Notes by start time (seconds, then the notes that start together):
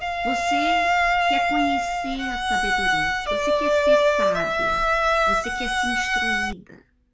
0.00 F5
2.18 F#5
3.26 D5
4.34 E5
5.43 F#5